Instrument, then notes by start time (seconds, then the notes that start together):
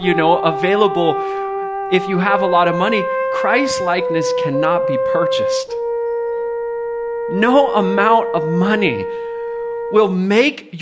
horn
0.01 G4
2.26 C5
3.97 B4
4.51 C5
5.68 A#4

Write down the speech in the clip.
you know, available. If you have a lot of money, Christ likeness cannot be purchased. No amount of money will make